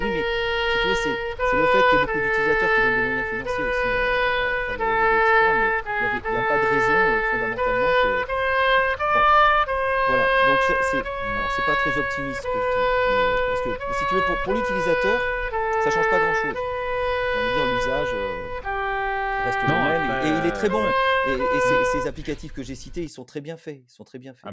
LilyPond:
\new Staff \with { instrumentName = "oboe" } { \time 4/4 \tempo 4 = 87 ais'2 b'4 a'4~ | a'4 b'2 a'4~ | a'8 gis'8 a'2 b'4 | c''4 d''4 c''2 |
cis''2 b'2 | cis''4 b'4. a'4. | b'2. g'4~ | g'2 c''4 b'4 | }